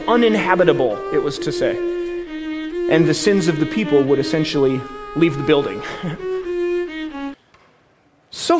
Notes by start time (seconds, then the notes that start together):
0.00 D#4
0.43 F4
0.91 G4
1.36 F4
2.26 D#4
2.71 F4
3.17 D#4
3.83 D4
4.06 D#4
4.52 G#4
6.19 F#4
6.44 F4
6.87 D#4
7.10 C#4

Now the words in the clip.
uninhabitable, it was to say. And the sins of the people would essentially leave the building. so